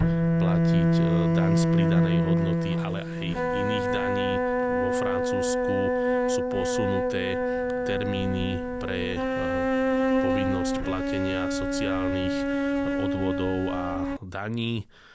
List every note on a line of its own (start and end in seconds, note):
0.00 3.33 E3
3.34 9.16 B3
9.16 10.82 C4
10.83 14.16 C#4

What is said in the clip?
platiť e, daň z pridanej hodnoty, ale aj iných daní. Vo Francúzsku sú posunuté termíny pre povinnosť platenia sociálnych odvodov a daní